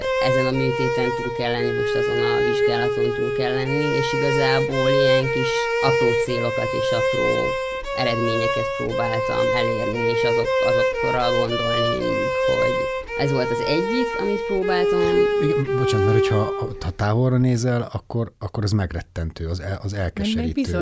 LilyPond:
\new Staff \with { instrumentName = "violin" } { \time 4/4 \tempo 4 = 115 c''4 ais'2 gis'4~ | gis'2. ais'4~ | ais'4 c''4 ais'2 | c''2. cis''4~ |
cis''4 c''2 ais'4 | c''4 ais'8 c''8 d''4 c''4~ | c''4 ais'2. | gis'2 g'2 | }